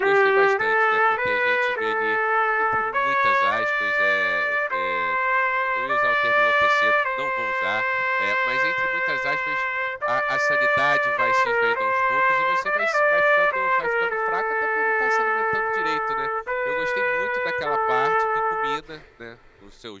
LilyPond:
\new Staff \with { instrumentName = "trumpet" } { \time 4/4 \tempo 4 = 102 g'4 a'4 b'4 a'4~ | a'4 cis''4 d''2 | c''2 d''2 | c''1~ |
c''4 d''2 c''8 ais'8 | c''4. d''16 e''16 d''4 c''8 ais'8 | a'1 | b'2 a'2 | }